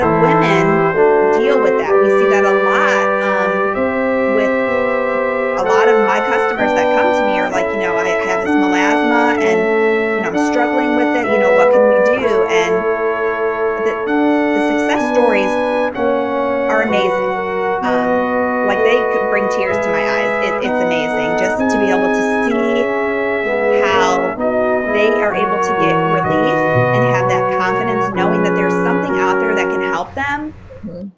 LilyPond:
<<
  \new Staff \with { instrumentName = "trumpet" } { \time 4/4 \tempo 4 = 64 c''2 d''2 | e''2 fis''4 g''4 | e''4 fis''4 e''4 fis''4 | e''8 d''8 cis''2 fis''4 |
gis''4 fis''2 dis''4~ | dis''4 e''4 fis''4 gis''4 | e''2 dis''4 cis''4 | dis''4 cis''4 b'4 ais'4 | }
  \new Staff \with { instrumentName = "horn" } { \time 4/4 a'8 g'8 fis'4 b'2 | c''2. b'4 | a'1 | b'4 a'2. |
b'4 cis''4 b'8 ais'8 b'4~ | b'2~ b'8 a'8 gis'4~ | gis'2 fis'8 gis'8 ais'4 | b'4. ais'8 gis'4 fis'4 | }
  \new Staff \with { instrumentName = "trombone" } { \time 4/4 e'4 d'8 c'8 g'2~ | g'2 a'4 d'4 | e'4 d'4 a4 d'4 | b4 e'2 d'4~ |
d'4 cis'4 fis'2~ | fis'4 gis'4 dis'2 | cis'4 b8 cis'8 dis'8 e'8 fis'4~ | fis'2 cis'2 | }
  \new Staff \with { instrumentName = "tuba" } { \time 4/4 e4 a4 g2 | c'4 b4 a4 b4 | cis'4 d'4 cis'4 d'4 | gis4 a2 d'4 |
b4 ais4 fis4 b4 | a4 gis4 b4 c'4 | cis'4 gis8 ais8 b4 fis8 e8 | dis8 b,8 fis4 f4 fis4 | }
>>